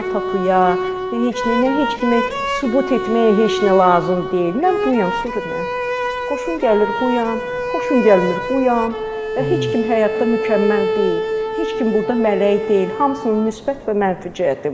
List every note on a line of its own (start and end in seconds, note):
0.00 1.32 F#4
1.32 1.65 B4
1.65 1.98 A#4
1.98 2.30 B4
2.30 2.63 C#5
2.63 4.61 F#4
4.63 4.93 G#4
4.93 5.26 A#4
5.26 6.58 B4
6.60 7.24 A#4
7.24 8.89 B4
8.90 13.52 A4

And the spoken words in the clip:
nə tatuya, heç nə, nə heç kimi sübut etməyə heç nə lazım deyil. Mən buyam, sonra nə? Xoşum gəlir buyam, xoşum gəlmir buyam və heç kim həyatda mükəmməl deyil. Heç kim burada mələk deyil. Hamısının müsbət və mənfi cəhəti